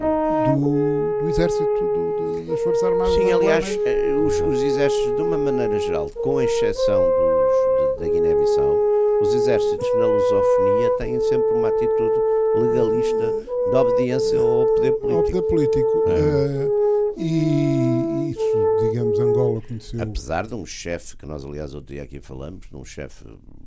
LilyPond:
\new Staff \with { instrumentName = "horn" } { \time 4/4 \tempo 4 = 98 dis'4 gis'2. | ais'2 gis'2~ | gis'2 ais'4 c''4~ | c''4 gis'2. |
b'2 a'2~ | a'2 b'4 a'4~ | a'8 gis'8 a'2 gis'4 | e'2 a'4 gis'4 | }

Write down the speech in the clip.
do, do exército, do, das Forças Armadas. Sim, aliás, eh, os, os, exércitos, de uma maneira geral, com exceção dos, de, da Guiné-Bissau, os exércitos na lusofonia têm sempre uma atitude legalista de obediência ao poder político. Ao poder político. É. Uh, e isso, digamos, Angola conheceu. Apesar de um chefe, que nós aliás outro dia aqui falamos, de um chefe,